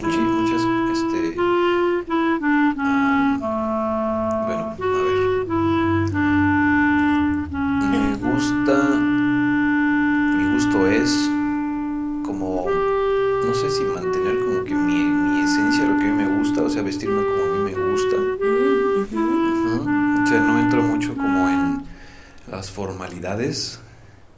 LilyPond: \new Staff \with { instrumentName = "clarinet" } { \time 4/4 \tempo 4 = 88 e'2 f'4 e'8 d'8 | cis'4 a2 fis'4 | e'4 d'2 cis'4 | d'1~ |
d'2~ d'8 g'4.~ | g'8 fis'4 d'2~ d'8~ | d'4 g'4 fis'4 g'4 | e'4 d'2 cis'4 | }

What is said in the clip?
Muchi- muchas, este. am, bueno, a ver. Me gusta. Mi gusto es como. No sé si mantener como que mi, mi esencia, lo que a mí me gusta, o sea, vestirme como a mí me gusta. Mm. O sea, no entro mucho como en las formalidades,